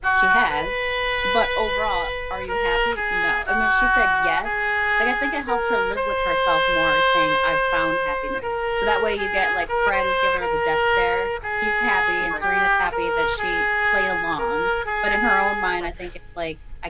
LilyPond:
\new Staff \with { instrumentName = "oboe" } { \time 4/4 \tempo 4 = 121 fis'4 b'2.~ | b'4 ais'4 gis'4 fis'4~ | fis'4 gis'2 ais'4 | c''1~ |
c''4 ais'4. gis'4 ais'8 | c''4 ais'2 gis'4~ | gis'4 g'4 ais'4 gis'4~ | gis'4 ais'4 gis'2 | }